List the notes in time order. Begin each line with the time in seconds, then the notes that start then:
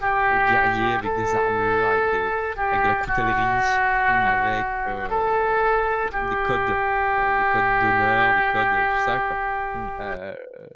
0.00 G4
1.04 A4
2.56 G4
3.07 F#4
5.09 A4
6.12 G4